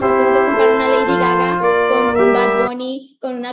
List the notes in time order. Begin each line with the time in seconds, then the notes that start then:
0.00 C4 E4 G4 C5
0.51 A3 A4
1.06 F3 F4
1.59 A#3 A#4 D5
2.15 G3 G4 E5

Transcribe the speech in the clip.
O sea, tú no puedes comparar una Lady Gaga con un Bad Bunny, con una